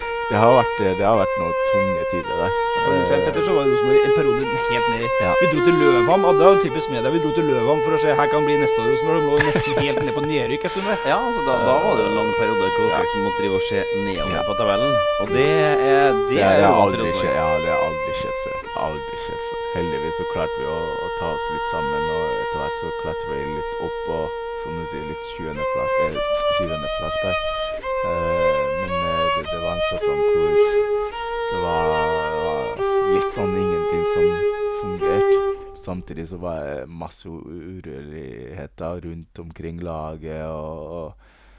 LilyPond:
\new Staff \with { instrumentName = "violin" } { \time 4/4 \tempo 4 = 54 ais'4 c''4 ais'4 gis'4 | ais'8 c''8 f'8 g'8 a'2~ | a'4.~ a'16 ais'2~ ais'16~ | ais'8. d''4 g'4 c''4~ c''16~ |
c''8. ais'2.~ ais'16~ | ais'2. c''8 d''8 | dis''4 c''4 cis''8 dis''8 gis'4 | ais'4. g'8 gis'4. g'8 | }